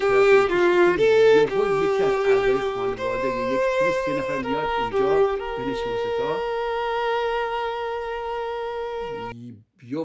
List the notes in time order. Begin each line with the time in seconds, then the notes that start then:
0.00 G4
0.49 F4
0.97 A4
1.49 G4
2.97 C5
4.42 A#4
4.91 G4
5.39 A#4